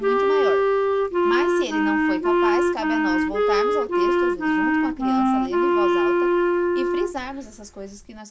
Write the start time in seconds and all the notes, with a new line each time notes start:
0.00 G4
1.10 F4
1.67 D#4
2.20 F4
2.78 D#4
3.31 G#4
3.89 F4
4.37 D#4
4.97 C4
5.49 F4